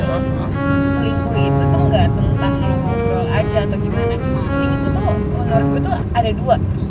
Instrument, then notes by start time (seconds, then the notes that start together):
double bass
0.00 C4
0.53 C#4
1.32 C#3
2.35 C#4
2.61 C4
2.86 A#3
3.40 G#3
3.93 A#3
4.19 C4
4.45 C#4
4.97 G#3
5.49 C#3